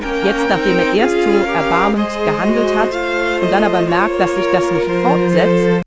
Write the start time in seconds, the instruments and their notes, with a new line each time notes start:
0.00 cello A#3, viola C#4, violin A#4 G5
0.49 cello C4, viola D#4
0.97 cello C#4, viola F4, violin G#4 F5
1.44 viola G4, violin A#4
1.93 cello G#3, viola G#4, violin C5 D#5
2.44 viola F#4
2.89 cello A3, viola F4, violin F5
3.41 violin D#5
3.87 cello A#3, violin C#5
4.34 violin A#4
4.86 cello F3, violin C5
5.33 violin A4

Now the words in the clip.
jetzt, nachdem er erst so erbarmend gehandelt hat und dann aber merkt, dass sich das nicht fortsetzt,